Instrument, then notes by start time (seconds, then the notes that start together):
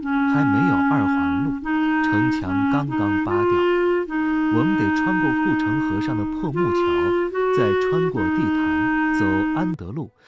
clarinet
0.00 C#4
1.61 D#4
2.43 C#4
2.87 D#4
3.27 F4
4.06 D#4
6.53 F4
7.30 F#4
8.12 D#4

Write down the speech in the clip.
还没有二环路，城墙刚刚扒掉。我们得穿过护城河上的破木桥，再穿过地坛，走安德路，